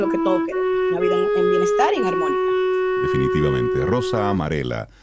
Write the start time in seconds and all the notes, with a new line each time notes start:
0.00 E4
0.48 F#4
0.96 G#4
1.92 F#4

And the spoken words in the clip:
lo que todos queremos, una vida en, bienestar y en armonía. Definitivamente. Rosa Amarela,